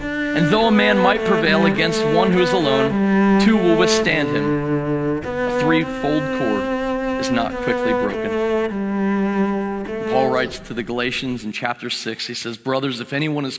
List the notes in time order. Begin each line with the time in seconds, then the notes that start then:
0.00 D4
0.61 B3
1.16 A3
1.47 G3
1.75 A3
2.33 B3
2.61 A3
2.90 G3
3.49 A3
4.06 D3
5.24 B3
5.81 C4
7.51 B3
8.12 A3
8.69 G3
9.87 A3